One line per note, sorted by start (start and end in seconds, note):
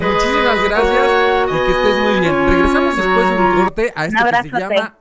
0.00 0.72 G#3
0.00 0.72 G#4
0.00 0.74 B4
0.00 0.72 D#5
0.73 1.48 A#3
0.73 2.21 F#4
0.73 1.46 C#5
0.73 1.47 F#5
1.46 2.25 B3
1.46 2.20 D#5
1.46 2.96 G#5
2.21 2.96 C#4
2.21 2.95 F4
2.21 3.68 C#5
2.96 3.68 F#3
2.96 3.34 F#4
2.96 3.68 A#5
3.34 3.68 F4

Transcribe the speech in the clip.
Muchísimas gracias y que estés muy bien. Regresamos después de un corte a esto que se llama...